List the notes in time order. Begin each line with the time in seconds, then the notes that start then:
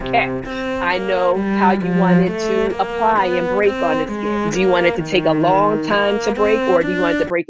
0.00 C3
0.45 C4
0.91 A#3
1.35 G3
1.81 F3
2.27 A3
2.70 A#3
3.17 B3
3.65 C4
4.07 G#3
4.55 A#3
4.98 D#3
5.93 A#3
6.36 C4
6.81 D4